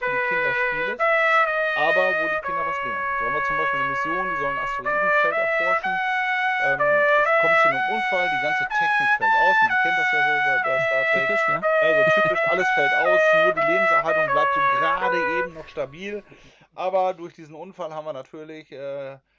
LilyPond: \new Staff \with { instrumentName = "trumpet" } { \time 4/4 \tempo 4 = 124 b'2 e''4 dis''4~ | dis''4 cis''2.~ | cis''2 d''4 e''4 | fis''2 d''4 e''4 |
fis''2 gis''4 a''4 | fis''2 e''2 | dis''4. e''8 fis''4 dis''4 | e''4 dis''8 cis''4. b'4 | }